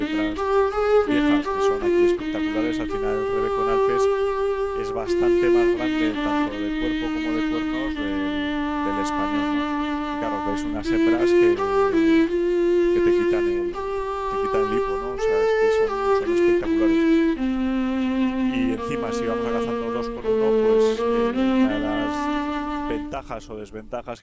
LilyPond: \new Staff \with { instrumentName = "viola" } { \time 4/4 \tempo 4 = 83 dis'8 g'8 gis'8 d'8 g'8 f'8 dis'4 | g'2. f'4 | dis'8 d'8 dis'2 d'4~ | d'2. e'8 f'8 |
g'8 e'8 f'2 g'4~ | g'4 a'4 g'8 f'8 e'4 | c'2 ais2 | a4 ais8 c'8 d'2 | }